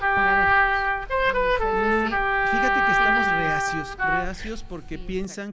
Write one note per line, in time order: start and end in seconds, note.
0.00 1.05 G4
1.09 1.33 C5
1.33 1.59 B4
1.59 2.10 A4
2.10 3.94 G4
3.98 4.24 F#4